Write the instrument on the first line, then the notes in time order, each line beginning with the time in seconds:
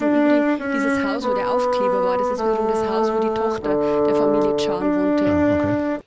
bassoon
0.00 D4
0.58 C#4
1.21 B3
2.37 A3
3.62 D3
4.79 D4